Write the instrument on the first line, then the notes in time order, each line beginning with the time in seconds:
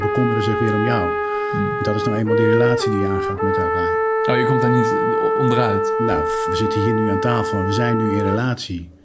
trombone
0.00 G#4
2.26 A#4
2.80 G4
3.38 A4